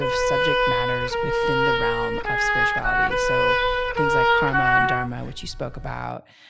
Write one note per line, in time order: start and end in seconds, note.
0.00 1.10 B4
1.10 2.24 A#4
2.24 2.81 G#4
2.83 3.09 F#4
3.09 3.94 B4
3.95 4.52 A#4
4.52 5.08 F#4